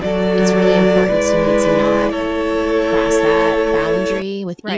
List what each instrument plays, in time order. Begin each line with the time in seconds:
0.00 cello F#3, viola F#4, violin A4 D5
1.08 cello G#3, viola E4, violin B4
2.11 cello A3, violin A4 C#5